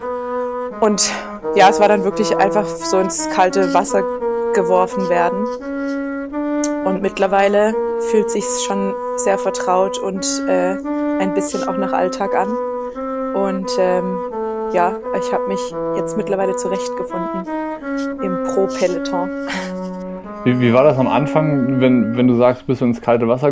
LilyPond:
\new Staff \with { instrumentName = "bassoon" } { \time 4/4 \tempo 4 = 86 b4 gis4 dis4 e4 | e'8 dis'8 cis'8 b8 ais4 b4 | cis'4 d'4 gis4 ais4 | b2~ b8 cis'4 d'8~ |
d'8 c'4 b4 c'4 b8~ | b8 a4 b4 e4 b8~ | b8 e'8 dis'8 cis'8 c'4 cis'4 | fis4 gis4 cis'2 | }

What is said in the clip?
Und ja, es war dann wirklich einfach so ins kalte Wasser geworfen werden. Und mittlerweile fühlt sich schon sehr vertraut und äh, ein bisschen auch nach Alltag an. Und ähm, ja, ich habe mich jetzt mittlerweile zurechtgefunden im Pro-Peloton. Wie, wie war das am Anfang, wenn, wenn du sagst, bist du ins kalte Wasser